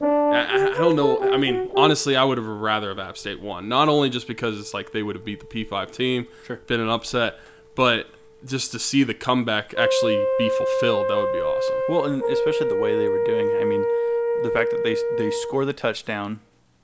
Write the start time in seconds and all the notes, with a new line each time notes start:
0.00 D4
0.50 G4
0.74 B4
1.00 A4
1.20 G4
1.45 F#4
1.73 G4
1.97 A4
9.74 C5
12.20 A#4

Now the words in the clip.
I- I, I don't know. I mean, honestly, I would have rather have App State won. Not only just because it's like they would have beat the P5 team, Sure. been an upset, but just to see the comeback actually be fulfilled, that would be awesome. Well, and especially the way they were doing. I mean, the fact that they they score the touchdown,